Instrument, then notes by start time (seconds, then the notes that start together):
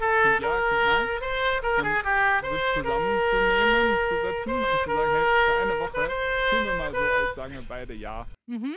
oboe
0.00 A4
0.41 A#4
1.21 C5
1.62 A#4
1.83 G#4
2.03 G4
2.42 C5
2.83 A#4
4.47 C5
4.87 A#4
5.94 B4
6.07 C5
6.93 B4